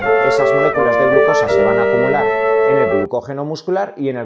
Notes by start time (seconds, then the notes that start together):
0.00 A3 A4 C#5 F5
0.38 G4 E5
0.73 A#3 F4 D5
1.11 A3 G4
1.27 A4
1.46 G3 A#4 E5
2.17 A3 A4 C#5
2.89 G4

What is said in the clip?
esas moléculas de glucosa se van a acumular en el glucógeno muscular y en el